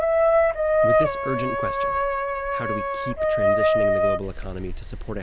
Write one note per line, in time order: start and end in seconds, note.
0.00 0.53 E5
0.54 1.04 D#5
1.04 3.15 C#5
3.16 4.21 D#5